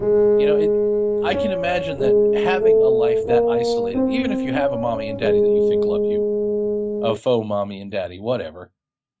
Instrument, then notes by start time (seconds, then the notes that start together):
tuba
0.00 G#3
1.31 C#4
1.98 G#3
2.59 A3
3.27 A#3
3.93 C4
4.54 C#4
5.21 G#3